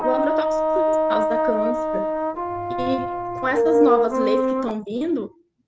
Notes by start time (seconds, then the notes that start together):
0.00 D#4
2.35 F4
3.51 A#3
4.08 C4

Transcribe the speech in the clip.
O agrotóxico causa câncer. E com essas novas leis que estão vindo,